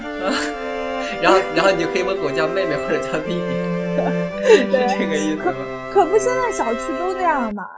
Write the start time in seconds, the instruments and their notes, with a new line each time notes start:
0.00 cello D4, viola A4, violin D5 F5
0.53 cello C4
1.08 cello B3, viola G4
2.15 cello C4, violin C5 E5
3.21 cello F3, viola A4, violin D5
4.29 cello G3, viola G4, violin B4
5.36 cello C3, violin C5 E5
6.44 cello C4